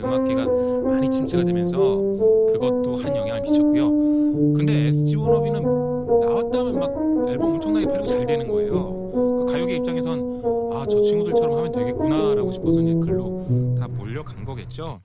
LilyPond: \new Staff \with { instrumentName = "tuba" } { \time 4/4 \tempo 4 = 138 c'4 b4 c'4 f4 | g4 a4 b4 cis'4 | d'2 d2 | ais4 b4 ais4 b8 cis'8 |
dis'8 b8 e'8 dis'8 cis'8 b8 ais8 gis8 | fis4 b2. | ais4 gis4 ais4 b8 dis'8 | gis8 fis8 e4 fis4 b,4 | }